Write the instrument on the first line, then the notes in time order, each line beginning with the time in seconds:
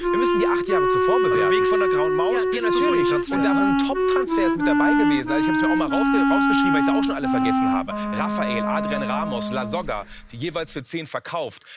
clarinet
0.00 F4
0.65 F#4
2.58 F4
3.26 C#4
3.91 F#4
4.26 E4
4.57 D4
5.23 D#4
5.86 C#4
7.19 C4
7.85 G#3